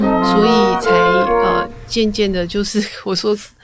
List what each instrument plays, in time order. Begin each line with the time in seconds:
0.00 tuba C4, trombone D#4, saxophone A4, oboe D#5
0.21 trombone F4
0.40 tuba A#3, trombone F#4, saxophone A#4
0.82 tuba A3, trombone F4, saxophone C5, oboe F5
1.24 tuba A#3, saxophone A#4, oboe C#5